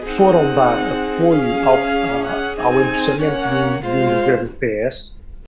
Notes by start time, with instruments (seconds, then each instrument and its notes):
0.00 cello C4, viola D#4, violin G#4
0.06 violin F#5
1.30 cello C#4, viola C#4, violin F5
2.23 violin F#5
2.56 cello C4, viola D#4, violin G#5
3.18 cello A#3, viola C#4, violin C#5 F#5
3.82 cello G#3, viola F4, violin C5 F5